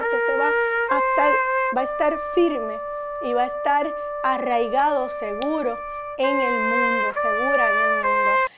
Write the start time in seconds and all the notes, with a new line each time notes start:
0.00 A#4
0.88 C5
1.76 D5
6.22 C5
7.15 D5
8.03 C5